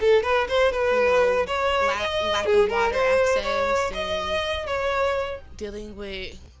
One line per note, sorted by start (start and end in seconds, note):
0.00 0.22 A4
0.22 0.47 B4
0.48 0.72 C5
0.72 1.46 B4
1.47 1.96 C#5
1.96 2.45 D#5
2.45 2.69 G#4
2.69 2.92 A#4
2.92 3.42 C5
3.43 3.92 C#5
3.93 4.66 D#5
4.66 5.40 C#5